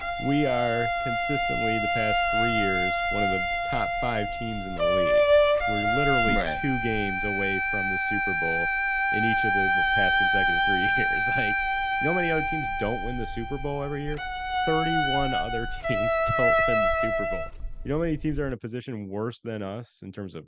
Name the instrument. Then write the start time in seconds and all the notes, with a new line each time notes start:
violin
0.00 F5
4.79 D5
5.60 F5
6.45 G5
14.17 F#5
15.83 E5